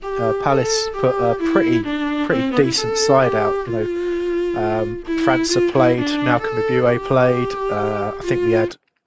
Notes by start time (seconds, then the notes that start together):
0.02 G4
0.48 A4
0.93 G4
1.39 E4
1.84 D4
2.29 C4
2.51 B3
2.63 E4
2.77 A4
3.21 G4
3.66 F4
5.07 E4
5.49 F4
5.75 E4
5.97 D4
6.39 A4
6.86 G4
8.23 F4